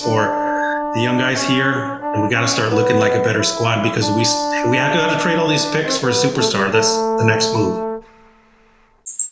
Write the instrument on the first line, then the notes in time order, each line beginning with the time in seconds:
trombone
0.00 D4
1.35 C#4
2.00 D4
2.32 C#4
2.69 B3
3.36 E4
3.99 D4
5.84 C4
6.01 B3
6.36 A3
6.52 G3
6.68 A3